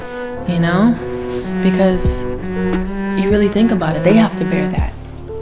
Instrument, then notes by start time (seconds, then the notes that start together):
cello
0.00 B3
0.48 E3
0.97 B2
1.43 F#3
1.90 B2
2.41 F#3
2.86 G3
3.36 G#3
3.56 F#3
3.81 E3
4.31 F#3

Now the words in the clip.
You know? Because you really think about it, they have to bear that.